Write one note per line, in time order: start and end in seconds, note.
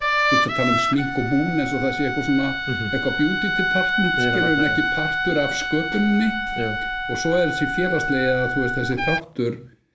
0.00 0.48 D5
0.48 0.96 E5
0.96 8.95 F#5
8.97 9.20 G5